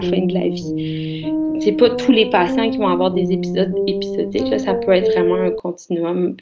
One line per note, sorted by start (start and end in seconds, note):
0.00 0.61 F3
0.61 1.22 D#3
1.22 1.85 D#4
1.85 2.46 B3
2.46 3.09 C4
3.10 3.70 F3
3.70 4.33 G3
4.38 4.66 C4
4.66 4.97 A#3
4.99 5.60 A3